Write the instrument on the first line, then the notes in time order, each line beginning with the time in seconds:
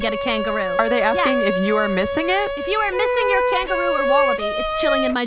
violin
0.00 C#5
2.92 B4
3.67 C#5
4.38 D#5